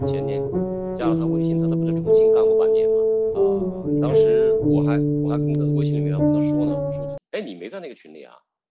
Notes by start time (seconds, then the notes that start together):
0.00 C#3
0.52 F#3
1.01 E3
2.05 A3
3.35 G3
3.59 F#3
3.83 D3
4.10 A3
4.62 D3
6.18 D4
6.66 C#4